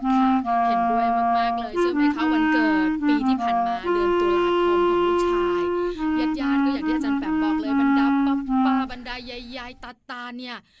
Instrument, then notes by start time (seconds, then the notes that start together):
clarinet
0.00 C4
0.42 A#3
1.73 F4
1.91 D4
2.15 D#4
2.98 D4
3.18 C4
3.36 A#3
3.83 F4
5.94 D#4
6.36 C#4
6.78 D#4
6.99 C#4
7.21 D#4
7.62 C#4
8.44 C4